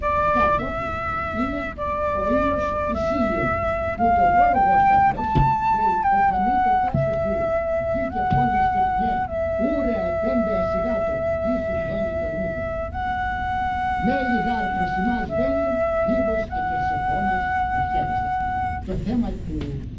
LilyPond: \new Staff \with { instrumentName = "flute" } { \time 4/4 \tempo 4 = 102 d''4 e''2 d''4~ | d''4 e''4.~ e''16 f''4 g''16~ | g''8. a''4. g''8 fis''4 e''16~ | e''4.~ e''16 fis''2 e''16~ |
e''1~ | e''2 fis''2~ | fis''2 e''2 | fis''1 | }